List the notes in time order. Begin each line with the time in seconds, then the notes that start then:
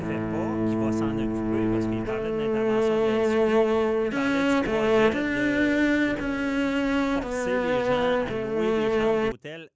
0.00 A2
2.05 A3
4.11 C#4
4.66 A3
5.12 D4
6.19 C#4
7.22 B3
8.29 A3